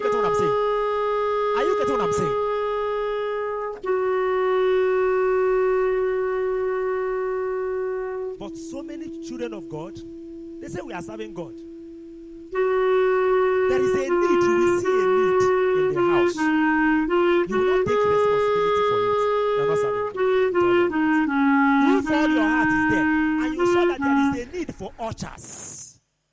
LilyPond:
\new Staff \with { instrumentName = "clarinet" } { \time 4/4 \tempo 4 = 79 gis'1~ | gis'4 fis'2.~ | fis'2. e'4~ | e'1~ |
e'8 fis'2 f'4 fis'8~ | fis'4 f'8 dis'4 f'8 fis'8 gis'8~ | gis'2~ gis'8 fis'8 f'8 dis'8 | cis'4 dis'2 f'8 cis'8 | }